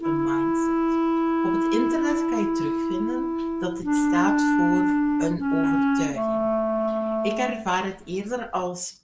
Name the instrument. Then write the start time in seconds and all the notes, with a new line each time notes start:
clarinet
0.00 E4
3.83 D4
5.37 C#4
6.12 A3